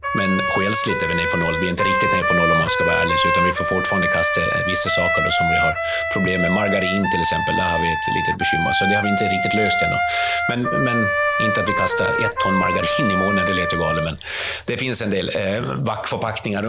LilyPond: \new Staff \with { instrumentName = "trumpet" } { \time 4/4 \tempo 4 = 136 cis''2 b'2 | c''4 d''4 b'4 c''4 | d''2. e''4 | f''4 e''2. |
a''2. g''4~ | g''8 f''2.~ f''8 | d''2~ d''8 c''8 ais'4 | c''4 d''2. | }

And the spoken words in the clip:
Men själsligt är vi nere på noll. Vi är inte riktigt nere på noll om man ska vara ärlig, utan vi får fortfarande kasta vissa saker då som vi har problem med. Margarin till exempel, där har vi ett litet bekymmer. Så det har vi inte riktigt löst ännu. Men, men inte att vi kastar ett ton margarin i månaden, det låter galet, men det finns en del eh, vackförpackningar.